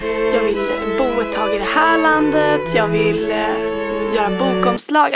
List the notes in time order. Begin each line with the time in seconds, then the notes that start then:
0.00 A3 E4 A4 C5
0.52 G#3 B4 E5
0.79 A4
1.09 B4
1.32 D5
1.57 A3 A4 C#5
2.11 D3 F#4 B4
2.64 E3 E4 G#4
3.19 A3 A4 C#5
3.72 G#3
4.24 F#3 F#4 D5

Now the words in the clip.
jag vill bo ett tag i det här landet, jag vill eh, göra bokomslag.